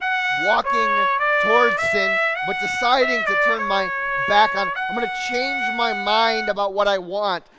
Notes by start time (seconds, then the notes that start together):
0.00 F#5
0.64 C#5
1.19 D5
1.78 E5
2.35 F#5
3.01 E5
3.25 D5
3.57 C#5
4.75 F#5